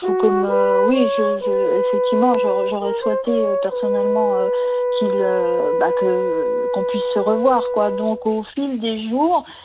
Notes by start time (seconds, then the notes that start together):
0.02 F#4
0.48 B4
0.92 C#5
1.40 B4
2.80 A#4
3.01 C5
3.25 C#5
3.70 B4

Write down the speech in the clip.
comme euh, oui, je, je effectivement, j'aurais souhaité euh, personnellement qu'il, bah, que qu'on puisse se revoir, quoi. Donc, au fil des jours,